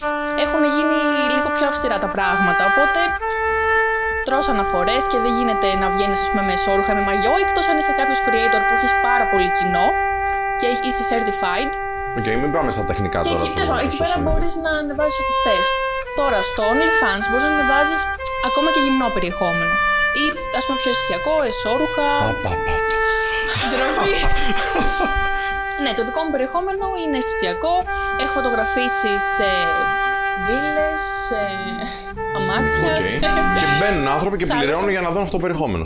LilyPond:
\new Staff \with { instrumentName = "oboe" } { \time 4/4 \tempo 4 = 56 d'2 g'4 a'4 | g'1~ | g'1~ | g'2 c''4 b'8 a'8 |
g'4 c''4 d''4 c''4 | b'4 a'4 g'2~ | g'4 a'4 g'2~ | g'2 a'4 g'4 | }